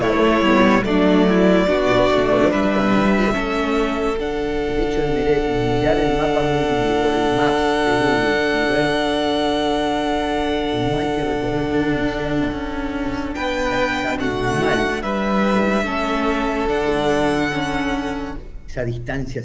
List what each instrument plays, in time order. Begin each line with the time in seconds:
0.00 cello A3, viola A3, violin E4 C#5
0.40 cello G3, viola B3
0.83 cello F#3, viola A3, violin D4 D5
1.28 violin E4
1.67 cello B3, viola D4, violin F#4
2.11 cello A3
2.50 cello G3, violin B4 E5
3.32 cello A3, viola C#4, violin A4
4.18 cello D3, viola D4, violin F#5
11.70 cello D4
12.51 cello C#4
13.34 cello B3, violin B4 G5
14.19 cello A3, violin F#4 F#5
15.02 cello G3, violin B4 E5
15.82 cello A3, viola C#4, violin A4
16.68 cello D3, viola D4, violin F#5
17.52 viola C#4